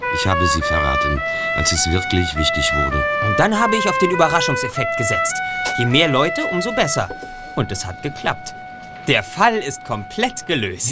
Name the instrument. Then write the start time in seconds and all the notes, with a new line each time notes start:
trumpet
0.01 B4
0.28 C#5
0.60 D5
1.16 E5
1.75 F#5
2.35 E5
2.90 D5
3.54 C5
4.12 B4
4.75 E5
5.30 F#5
5.90 E5
7.05 F#5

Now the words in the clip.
ich habe sie verraten, als es wirklich wichtig wurde. Und dann habe ich auf den Überraschungseffekt gesetzt. Je mehr Leute, umso besser. Und es hat geklappt. Der Fall ist komplett gelöst.